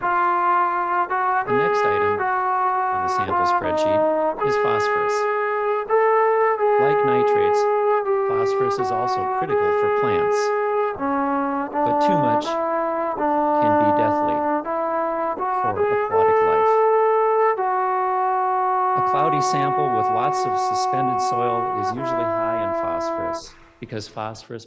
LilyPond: \new Staff \with { instrumentName = "trombone" } { \time 4/4 \tempo 4 = 82 f'4. fis'8 gis'4 fis'4~ | fis'8 f'8 dis'4 gis'2 | a'4 gis'2 g'4 | fis'4 gis'2 cis'4 |
d'4 e'4 d'2 | e'4 fis'8 gis'8 a'2 | fis'1~ | fis'2 e'2 | }